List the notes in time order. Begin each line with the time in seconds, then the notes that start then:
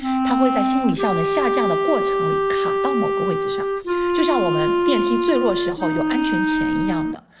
0.00 C4
0.96 G4
3.84 F4
5.77 D#4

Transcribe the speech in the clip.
他会在心理效能下降的过程里卡到某个位置上，就像我们电梯坠落时候有安全钳一样的。